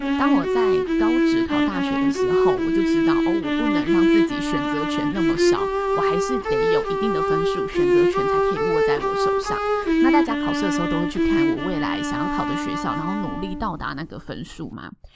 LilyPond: \new Staff \with { instrumentName = "viola" } { \time 4/4 \tempo 4 = 140 cis'4 fis'4 e'4. d'8 | cis'4 fis'4 e'2 | d'4 e'4 d'2 | e'8 f'8 g'2 a'4 |
g'2 f'4 g'4 | a'4 g'4 gis'4 e'4 | d'2 e'4 d'4~ | d'1 | }